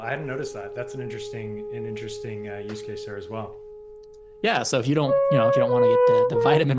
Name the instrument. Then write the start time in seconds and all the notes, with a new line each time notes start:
horn
0.00 G#4
5.05 C#5
5.68 B4
6.32 A#4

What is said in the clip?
I hadn't noticed that. That's an interesting, an interesting uh, use case there as well. Yeah. So if you don't, you know, if you don't want to get the, the vitamin